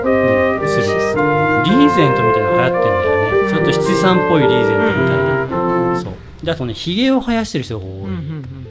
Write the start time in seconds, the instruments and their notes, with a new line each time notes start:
0.00 tuba C4, trombone G4, horn C5, trumpet D#5
0.56 tuba G3, horn A#4, trumpet D5
0.87 trumpet D#5
1.13 tuba D3, trombone F4, trumpet F5
1.39 tuba D#3
1.66 tuba F3, horn A4, trumpet C5
1.94 tuba G3, horn A#4
2.20 tuba A3, horn C5
2.49 tuba F3
2.73 tuba A#3, trumpet D5
3.02 tuba A3, trombone D4
3.30 tuba G3, trombone G4, horn A#4
3.58 tuba F3
3.84 tuba E3, trumpet C5
4.09 tuba F#3, trombone D4, horn A4
4.40 tuba G3, trumpet A#4
4.94 tuba C3, trombone E4, horn G4
5.48 tuba F3, trombone C4, horn F4, trumpet A4